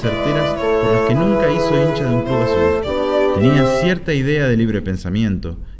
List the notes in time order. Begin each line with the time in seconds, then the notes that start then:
0.00 G#3 E4 B4 D5
0.56 A3 A4 C#5
1.13 E3 G#4 B4
2.25 A3 A4 C5
2.83 B3 D4 G4 D5
3.39 C4 E5